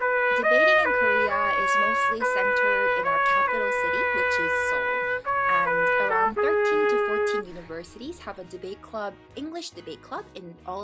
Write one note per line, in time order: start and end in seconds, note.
0.00 0.42 B4
0.42 0.85 D#5
0.85 1.28 B4
1.29 2.17 C#5
2.20 3.03 B4
3.03 3.47 C#5
3.47 5.22 B4
5.25 5.66 C#5
5.66 6.09 B4
6.09 6.31 A4
6.36 7.46 G#4